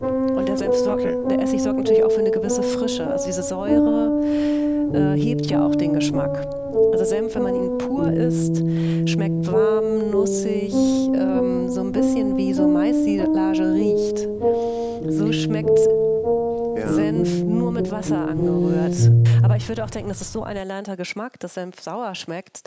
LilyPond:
\new Staff \with { instrumentName = "tuba" } { \time 4/4 \tempo 4 = 98 c'4 b4 c'4 a4 | b4 cis'4 d'2 | d4 d'4 cis'4 a4 | b4 e2~ e8 a8~ |
a8 g4 c'4 b4 c'8~ | c'8 d'4 dis'4 gis4 ais8~ | ais8 dis4 a4 ais4 dis8 | f4 fis8 dis8 f4 ais,4 | }